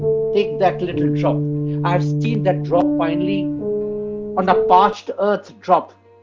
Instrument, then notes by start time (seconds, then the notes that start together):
tuba
0.00 A3
0.93 D3
2.72 D4
3.59 G#3
4.50 A3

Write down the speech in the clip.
take that little drop. I have seen that drop finally on a parched earth drop.